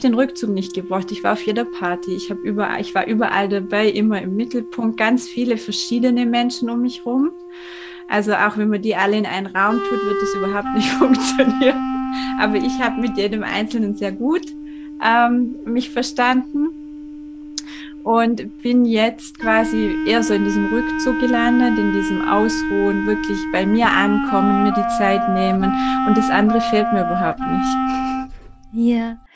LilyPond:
\new Staff \with { instrumentName = "clarinet" } { \time 4/4 \tempo 4 = 68 f'1~ | f'1~ | f'2. g'4 | c'2. d'4~ |
d'1~ | d'2 dis'2~ | dis'2. cis'8 c'8 | ais4 c'4 ais4 c'4 | }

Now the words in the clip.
den Rückzug nicht gebraucht. Ich war auf jeder Party, ich habe überall, ich war überall dabei, immer im Mittelpunkt, ganz viele verschiedene Menschen um mich rum. Also auch wenn man die alle in einen Raum tut, wird es überhaupt nicht funktionieren. Aber ich habe mit jedem Einzelnen sehr gut ähm, mich verstanden und bin jetzt quasi eher so in diesem Rückzug gelandet, in diesem Ausruhen, wirklich bei mir ankommen, mir die Zeit nehmen und das andere fehlt mir überhaupt nicht. Ja,